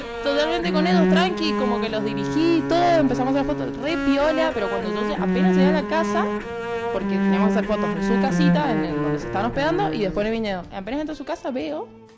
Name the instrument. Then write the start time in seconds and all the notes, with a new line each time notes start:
cello
0.00 A#3
0.63 F#3
1.26 G#3
1.88 C#3
3.88 C#4
4.23 C4
4.51 A#3
4.83 G#3
5.17 F#3
5.79 G#3
6.41 A#3
7.00 G3
7.65 G#3
7.96 G3
8.30 F3
8.59 D#3
8.89 D3
9.22 A#2
9.56 D#3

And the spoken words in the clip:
totalmente con ellos, tranqui, como que los dirigí y todo. Empezamos a hacer fotos re piola, pero cuando yo apenas llegué a la casa, porque teníamos que hacer fotos en su casita, en, el- donde se estaban hospedando, y después en el viñedo. Apenas entro a su casa, veo